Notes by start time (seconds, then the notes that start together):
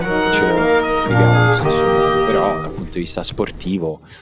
0.00 F#3 A#4 F#5
0.06 D#4
0.31 G#3
0.56 A#3 F5
0.82 D#5
1.07 A#2 D4 F5
1.33 G#4
1.59 D#3 A#3 G4 D#5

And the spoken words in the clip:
che ce lo viviamo allo stesso modo, però dal punto di vista sportivo